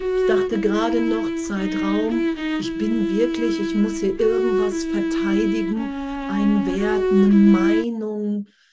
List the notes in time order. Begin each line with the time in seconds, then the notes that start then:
0.00 F#4
0.51 E4
1.56 D#4
2.10 E4
2.36 D#4
2.62 E4
4.19 F#4
4.71 E4
5.76 C#4
6.77 F#4
7.32 E4